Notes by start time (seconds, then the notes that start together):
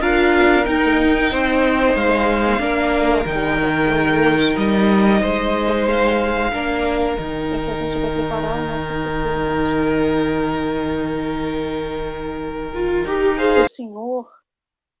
0.00 D4 F4 A#4 F5
0.65 D#4 G5
1.31 C4 C5
1.95 G#3 F5
2.59 A#3 D4 A#4
3.24 D#3 D#4 G5
4.56 G3 D#5
5.21 G#3 C5
5.88 F5
6.51 A#3 D4 A#4
7.16 D#3 D#4 G5
12.74 F4
13.04 D#4 G4
13.37 G#4 C5 F5